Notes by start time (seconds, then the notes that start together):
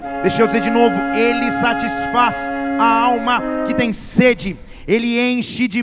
0.00 C#3 C#4 G#4 F5
2.24 C#4
3.34 C4 D#4 D#5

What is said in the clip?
Deixa eu dizer de novo, ele satisfaz a alma que tem sede, ele enche de